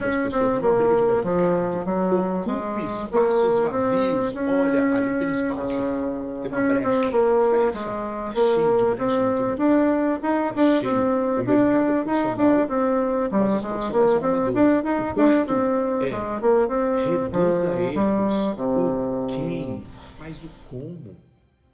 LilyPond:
\new Staff \with { instrumentName = "bassoon" } { \time 4/4 \tempo 4 = 97 cis'8 c'8 ais4 f4 fis4 | gis4 ais4 c'4 cis'4~ | cis'4 cis4. cis'8 c'8 ais8~ | ais8 gis4 ais4 c'4 d'8~ |
d'8 dis'8 d'8 c'4 d'4 dis'8 | d'8 c'4 g8 gis8 ais8 c'8 d'8 | dis'8 d'8 c'4 gis8 ais8 c'4 | f4 g4 c2 | }